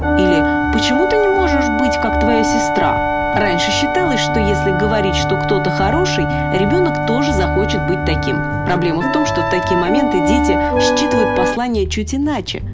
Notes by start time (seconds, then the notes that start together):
0.00 D4 A4 F#5
2.56 D3
8.99 C#4 E4 A5
9.85 D4 F#5
10.70 B3 B4 G#5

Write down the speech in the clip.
Или «Почему ты не можешь быть, как твоя сестра?» Раньше считалось, что если говорить, что кто-то хороший, ребенок тоже захочет быть таким. Проблема в том, что в такие моменты дети считывают послание чуть иначе.